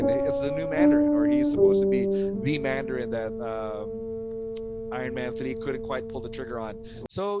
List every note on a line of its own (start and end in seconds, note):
0.00 0.76 C#4
0.76 1.55 D4
1.56 2.33 G3
2.33 7.06 A3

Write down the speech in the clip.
and it's the new Mandarin, or he's supposed to be the Mandarin that um, Iron Man 3 couldn't quite pull the trigger on. So